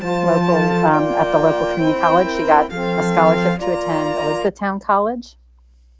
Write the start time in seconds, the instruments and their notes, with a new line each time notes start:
0.00 cello F3, saxophone F4, horn C5, violin A5
0.48 horn A4
0.91 cello A#3, horn D5, violin G5
1.78 cello C4, saxophone E4, horn C5
2.24 horn A#4
2.69 cello F3, saxophone C4, horn A4, violin F5
3.57 cello A#3, saxophone F4, horn D5, violin A#5